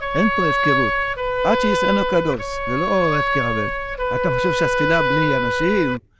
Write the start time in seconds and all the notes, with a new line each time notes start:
0.00 C#5
1.16 B4
2.38 C#5
3.98 B4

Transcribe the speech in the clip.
אין פה הפקרות. עד שישאנו קדוש, זה לא הפקר אבל. אתה חושב שהספינה בלי אנשים,